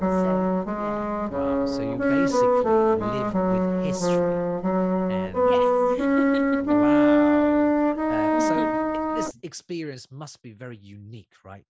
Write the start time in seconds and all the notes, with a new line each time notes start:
0.00 F#3
0.65 G#3
1.29 C#3
1.97 C#4
2.30 B3
2.63 A3
2.99 G#3
3.32 F#3
3.99 F3
4.62 F#3
5.33 B3
5.96 C#4
6.65 D4
7.96 D#4